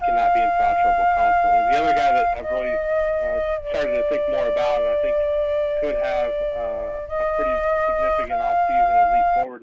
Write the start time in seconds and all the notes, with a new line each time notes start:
0.00 F5
2.40 D#5
3.58 D5
7.07 D#5
8.29 F5